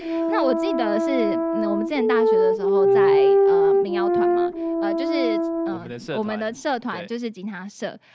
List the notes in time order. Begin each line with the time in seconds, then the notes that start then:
0.00 E4
1.95 A4
2.58 G4
3.87 F4
4.52 E4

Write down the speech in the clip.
那我记得是，那我们之前大学的时候在呃民谣团嘛，呃就是呃我们的社团就是吉他社。